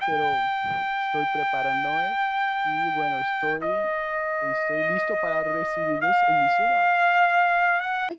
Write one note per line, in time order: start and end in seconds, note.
0.00 3.60 G5
3.61 6.01 D#5
6.01 7.80 F5
7.80 8.09 F#5